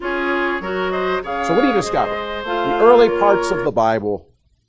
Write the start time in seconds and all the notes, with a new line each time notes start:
0.00 C#4 F4 G#4 C#5
0.60 F#3 F#4 A#4
0.90 C5 D#5
1.22 C#3 G#4 C#5 F5
1.81 G#3 C5 D#5
2.43 A3 F4 F5
3.04 A#3 A#4 C#5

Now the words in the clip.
So, what do you discover? The early parts of the Bible,